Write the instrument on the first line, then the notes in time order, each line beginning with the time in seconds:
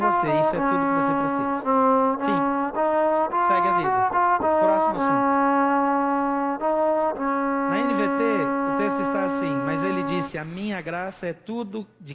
trombone
0.00 F4
0.27 D#4
0.54 C#4
1.63 C4
2.18 C#4
2.75 D#4
3.31 F4
3.83 F#4
4.12 F4
4.41 D#4
4.95 C#4
6.60 D#4
7.15 C#4